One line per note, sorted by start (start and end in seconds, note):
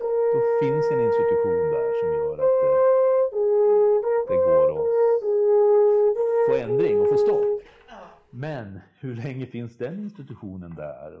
0.00 2.38 A#4
2.38 3.32 C5
3.32 4.03 G#4
4.03 4.26 A#4
4.27 4.74 C5
4.75 5.21 A#4
5.21 6.15 G#4
6.15 6.63 A#4
6.65 7.61 G#4